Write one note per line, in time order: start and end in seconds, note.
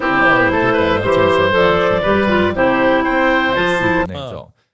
0.00 0.24 C4
0.00 1.01 E4
0.00 0.51 G4
0.00 1.51 C5
0.29 0.51 B3
0.51 1.01 A3
0.51 0.73 A4
0.73 0.98 B4
1.02 1.51 E3
1.02 1.50 G4
1.02 2.02 C5
1.50 2.02 F3
1.50 2.01 A4
1.50 2.56 D5
2.02 2.54 G3
2.02 2.27 G4
2.02 2.53 B4
2.27 2.53 F4
2.54 3.05 C3
2.54 3.53 E4
2.54 3.04 G4
2.54 3.03 C5
3.03 3.56 C4
3.03 4.05 C5
3.03 3.54 G5
3.53 4.06 F3
3.53 3.79 F4
3.53 4.05 A5
3.79 4.04 E4